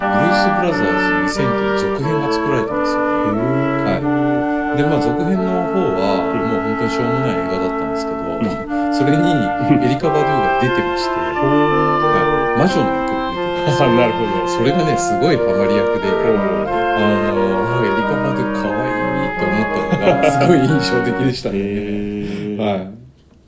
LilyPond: <<
  \new Staff \with { instrumentName = "flute" } { \time 4/4 \tempo 4 = 90 g'4 d''2 cis''4 | d''4 e''4 fis''2 | e''1~ | e''4 f''2 g''4 |
a''2 g''2 | a''2 f''4 d''4 | dis''4 f''8 dis''8 cis''4 dis''8 cis''8 | c''4 cis''4 f''4 ais'4 | }
  \new Staff \with { instrumentName = "oboe" } { \time 4/4 d'4 a'4 ais'4 a'4~ | a'1~ | a'1~ | a'2. c''4~ |
c''4 d''2 c''4~ | c''2. ais'4~ | ais'4 c''4 ais'2 | gis'2. fis'4 | }
  \new Staff \with { instrumentName = "clarinet" } { \time 4/4 ais4 d'4 g'4 e'4 | d'4 e'4 d'2 | cis'1~ | cis'4 d'2 g'4 |
f'2. e'4 | f'1 | g'4 f'2 dis'4~ | dis'4 gis4 cis'2 | }
  \new Staff \with { instrumentName = "bassoon" } { \time 4/4 g4 fis4 g4 a4 | b4 cis'4 d'4 d4 | a1~ | a4 d'2 e'4 |
f'8 e'8 d'8 c'8 ais4 c'4 | f2. ais4 | a8 g8 a4 ais8 gis8 g4 | gis8 fis8 f8 dis8 cis4 fis4 | }
>>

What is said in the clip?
ブルース・ブラザーズ2000っていう続編が作られたんですよね。へえ、はい。でまあ続編の方はうん。もう本当にしょうもない映画だったんですけど、うん。それに エリカ・バドゥが出てまして、 ほー。はい。ん、魔女の役で出てるんですよ。なるほど。それがねすごいハマり役で、うん。あのあエリカ・バドゥかわいいと思ったのがすごい印象的でしたね、へえはい、